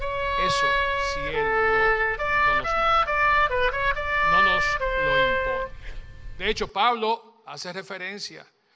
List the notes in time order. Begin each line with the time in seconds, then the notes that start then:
0.00 C#5
1.33 A4
2.18 D5
2.63 E5
3.06 D5
3.49 B4
3.71 C#5
3.95 D5
4.79 C5